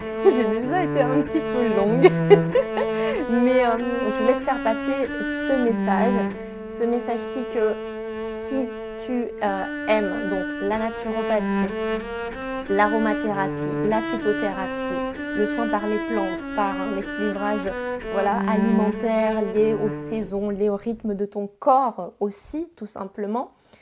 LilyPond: \new Staff \with { instrumentName = "cello" } { \time 4/4 \tempo 4 = 95 a4 d4 a4 e4 | a4 b4 c'4 cis'4 | d'4 g4 a2~ | a2. d'4~ |
d'4 ais8 a8 g8 a8 ais8 c'8 | d'4 d4 e'8 d'8 c'4 | d'4 e'4 cis'4 d'8 cis'8 | b8 a8 g4 a4 d4 | }